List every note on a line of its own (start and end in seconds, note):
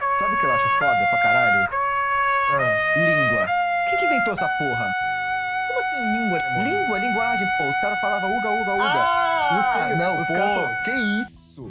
0.00 0.80 C#5
0.80 1.67 F5
1.71 2.58 C#5
2.58 3.45 D#5
3.46 4.33 F5
4.36 11.28 F#5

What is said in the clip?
Sabe o que eu acho foda pra caralho? Ah, Língua. Quem que inventou essa porra? como assim língua, demônio? Língua, linguagem, pô. Os caras falavam uga, uga, uga. Ah, Não sei, não, pô, que isso?